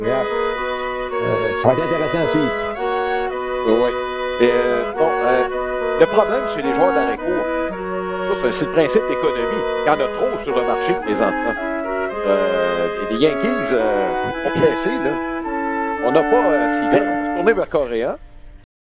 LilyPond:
<<
  \new Staff \with { instrumentName = "flute" } { \time 4/4 \tempo 4 = 109 dis''2 cis''4 dis''4 | e''4 fis''4 dis''2~ | dis''8 e''8 fis''4 dis''4 e''4 | fis''4 dis''4 cis''2 |
dis''2~ dis''8 e''8 fis''4 | gis''4 e''4 dis''2 | e''4 fis''4 gis''2 | a''4 fis''4 f''2 | }
  \new Staff \with { instrumentName = "oboe" } { \time 4/4 b'2 cis''4 b'4~ | b'4 cis''4 b'2~ | b'4 cis''4 b'2 | cis''4 b'4 ais'2 |
b'2. cis''4 | gis'4. ais'8 c''2 | cis''4 b'2. | a'1 | }
  \new Staff \with { instrumentName = "clarinet" } { \time 4/4 gis'4 fis'2. | gis'4 fis'2. | gis'4 fis'2 gis'4 | cis'4 dis'8 e'8 fis'2~ |
fis'2 gis'4 fis'4 | dis'4 e'8 fis'8 gis'2~ | gis'4 fis'4 e'2~ | e'4 d'2. | }
  \new Staff \with { instrumentName = "bassoon" } { \time 4/4 gis8 ais8 b4 ais4 b4 | ais8 gis8 ais4 b2 | ais8 gis8 ais4 b8 ais8 gis4 | ais4 b4 fis2 |
b4 ais4 gis4 ais4 | c'4 cis'4 gis2 | cis'4 dis'4 e'2 | cis'4 d'2. | }
>>